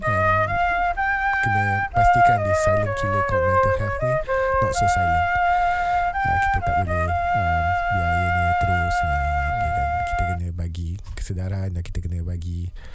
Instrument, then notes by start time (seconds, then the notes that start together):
flute
0.01 D#5
0.47 F5
0.96 G5
1.93 F5
2.37 D#5
2.85 C#5
3.30 C5
3.78 C#5
3.99 D#5
4.27 C5
4.74 F5
6.13 G5
6.60 F5
6.86 D#5
7.07 F5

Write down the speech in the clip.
and kena pastikan this silent killer called mental health ni not so silent uh, kita tak boleh um, biayanya terus nyap Mhm. mm. kan kita kena bagi kesedaran dan kita kena bagi